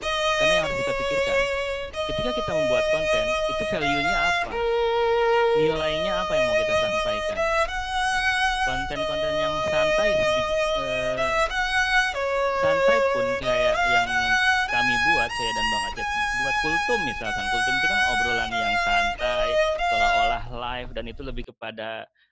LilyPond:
\new Staff \with { instrumentName = "violin" } { \time 4/4 \tempo 4 = 94 dis''4 cis''2 dis''4~ | dis''2 f''4 ais'4~ | ais'4 dis''2~ dis''8 e''8 | fis''2 dis''2~ |
dis''4. e''8 fis''4 cis''4~ | cis''4 dis''8 f''8 fis''4 gis''4 | ais''4 gis''2 fis''4~ | fis''4 f''4 dis''4 f''4 | }